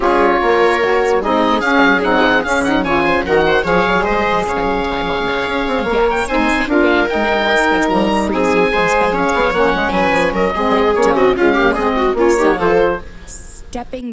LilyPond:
<<
  \new Staff \with { instrumentName = "oboe" } { \time 4/4 \tempo 4 = 148 cis''2. dis''4 | f''4 fis''4 f''8 fis''8 gis''4 | fis''4 f''4 dis''4 f''4~ | f''2. g''8 gis''8~ |
gis''8 f''4 g''2 ais''8~ | ais''8 gis''2 f''4 fis''8~ | fis''8 gis''4 dis''4. cis''8 dis''8 | f''4 dis''4 cis''4 c''4 | }
  \new Staff \with { instrumentName = "viola" } { \time 4/4 gis'4 ais'2 gis'4~ | gis'2. cis''8 c''8 | ais'8 c''8 cis''4 c''4 cis''4~ | cis''2.~ cis''8 c''8~ |
c''8 ais'2.~ ais'8~ | ais'8 gis'4 c''4 cis''4.~ | cis''8 b'4 ais'8 gis'4. fis'8 | f'8 g'8 gis'8 fis'8 f'8 g'8 a'4 | }
  \new Staff \with { instrumentName = "saxophone" } { \time 4/4 f'2 fis'4 dis'4 | cis'4 dis'4 cis'8 dis'8 f'4 | fis'4 gis'2.~ | gis'2~ gis'8 ais'4 dis'8~ |
dis'8 f'4 dis'2~ dis'8~ | dis'4. gis'2 cis'8~ | cis'2 c'4 cis'4 | gis8 ais8 c'4 cis'8 dis'8 f'4 | }
  \new Staff \with { instrumentName = "bassoon" } { \time 4/4 cis'4 ais2 c'4 | cis'4 c'4 cis'4 cis4 | dis4 f8 fis8 gis4 cis4~ | cis4. cis'8 c'8 ais4 c'8~ |
c'8 d'4 dis'2 g8~ | g8 c'4 gis4 cis'8 b8 ais8 | gis8 fis8 f8 fis8 gis4 ais8 c'8 | cis'4 gis4 ais4 f4 | }
>>